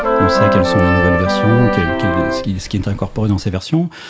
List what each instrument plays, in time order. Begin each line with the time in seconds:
0.00 bassoon A3, horn C4, oboe E4, flute C5
0.34 bassoon G3
0.63 bassoon F3, oboe A4, flute D5
1.24 bassoon G3, horn B3, oboe G4
1.82 bassoon C3, horn E4, flute C5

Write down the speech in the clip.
On sait quelles sont les nouvelles versions, ce, qui, est incorporé dans ces versions.